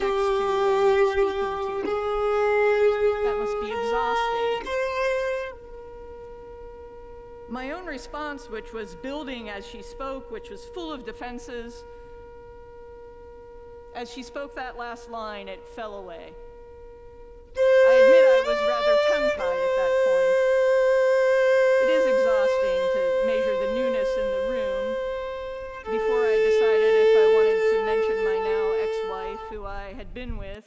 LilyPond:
\new Staff \with { instrumentName = "violin" } { \time 4/4 \tempo 4 = 65 g'2 gis'2 | ais'4 c''4 ais'2~ | ais'1~ | ais'1~ |
ais'2. c''4 | d''4 c''2.~ | c''1 | a'1 | }